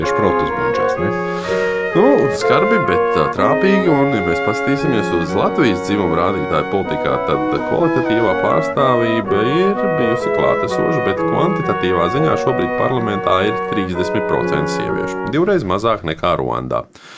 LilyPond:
<<
  \new Staff \with { instrumentName = "trumpet" } { \time 4/4 \tempo 4 = 125 cis''2. dis''4~ | dis''4 f''4 cis''4 dis''4 | f''2 gis''4 fis''4~ | fis''1~ |
fis''16 gis''8 fis''4 e''8 dis''4 cis''8.~ | cis''16 dis''4 e''4 dis''4 cis''8.~ | cis''2 dis''4 cis''4~ | cis''4 b'2 ais'4 | }
  \new Staff \with { instrumentName = "horn" } { \time 4/4 gis'4 ais'8 c''8 cis''2 | c''8 cis''8 c''4 ais'4 gis'4~ | gis'2. ais'4~ | ais'2~ ais'16 b'4.~ b'16~ |
b'4~ b'16 cis''4 b'4 ais'8.~ | ais'16 b'2.~ b'8.~ | b'16 ais'4 cis''4 b'8. ais'4~ | ais'4 gis'2 fis'4 | }
  \new Staff \with { instrumentName = "trombone" } { \time 4/4 f'4. fis'8 gis'4 ais'4 | gis'4 f'2 dis'4 | cis'1~ | cis'2~ cis'16 dis'8 e'8 fis'8 dis'16~ |
dis'16 e'8 dis'8 cis'4 dis'8 e'8 fis'8.~ | fis'4~ fis'16 e'4 fis'4 gis'8.~ | gis'16 fis'2.~ fis'8.~ | fis'4 dis'4 cis'2 | }
  \new Staff \with { instrumentName = "tuba" } { \time 4/4 cis'8 c'8 ais4 f4 fis4 | gis4 a4 ais4 c'4 | cis'2 f4 fis4~ | fis2~ fis16 b8 cis'8 dis'8 b16~ |
b16 e'4 ais4 b4 fis8.~ | fis16 b8 ais8 gis4 fis4 e8.~ | e16 fis4 ais8. b4 fis4~ | fis2 f4 fis4 | }
>>